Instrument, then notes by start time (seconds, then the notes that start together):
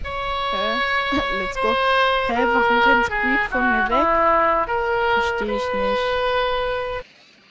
oboe
0.04 C#5
1.55 C5
2.34 A#4
3.09 G#4
3.50 F#4
3.89 E4
4.67 A#4
5.47 B4